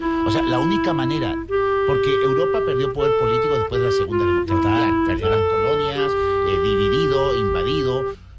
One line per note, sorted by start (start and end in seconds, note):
0.00 1.46 E4
1.48 2.96 G4
2.96 3.70 A4
3.70 4.07 G4
4.08 4.45 F4
4.45 5.19 E4
5.19 5.93 A4
5.95 8.15 G4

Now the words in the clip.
O sea, la única manera, porque Europa perdió poder político después de la Segunda Guerra Mundial, perdió las colonias, eh, dividido, invadido,